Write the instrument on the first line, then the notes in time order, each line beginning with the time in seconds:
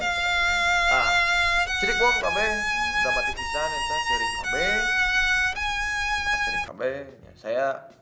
violin
0.00 F5
1.67 F#5
2.23 G#5
3.36 A#5
4.43 F#5
5.55 G#5